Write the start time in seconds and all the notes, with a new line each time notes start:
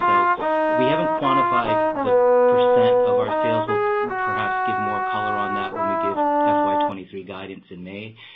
0.00 F4
0.40 D#4
1.22 F4
1.66 D#4
1.95 C#4
2.04 B3
3.28 D#4
3.67 G#4
4.09 F#4
5.75 E4
6.14 D4